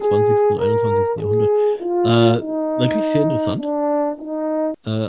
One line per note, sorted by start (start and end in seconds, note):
0.00 0.58 G#4
0.58 1.17 A#4
1.18 1.77 G#4
1.80 2.38 F4
2.38 3.57 D#4
3.57 4.17 D4
4.18 4.74 D#4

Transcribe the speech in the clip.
20. und 21. Jahrhundert. Äh, wirklich sehr interessant. Äh,